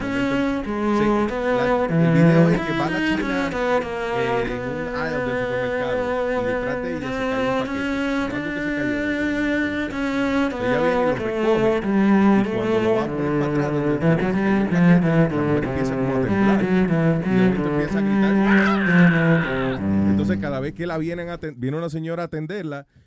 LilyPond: \new Staff \with { instrumentName = "cello" } { \time 4/4 \tempo 4 = 94 cis'4 gis4 b4 e4 | e'8 dis'8 cis'8 b8 ais4 b4~ | b2. c'4 | cis'4 d'2~ d'8 cis'8~ |
cis'8 b4 a4 g4 a8~ | a8 d4. e16 fis16 g8 f8 e8 | d8 c4 g8 fis8 e8 fis8 d8 | g4. f8 e8 c8 g,4 | }